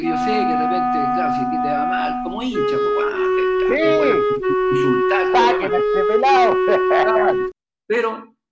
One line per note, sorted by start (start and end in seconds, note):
0.00 2.50 B3
2.51 3.12 G#4
3.12 3.75 F#4
3.77 4.39 G#4
4.39 5.64 F#4
5.64 6.24 G#4
6.24 7.49 F#4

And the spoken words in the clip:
que yo sé que de repente, claro, si a ti te va mal, como hincha, pues, ah, te, sí. insultar. este pelado. pero,